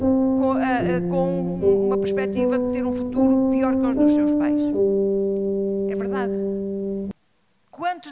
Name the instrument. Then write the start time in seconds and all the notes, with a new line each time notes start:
tuba
0.00 C4
0.80 F3
1.60 G3
2.35 B3
3.15 C4
3.96 D4
4.73 G3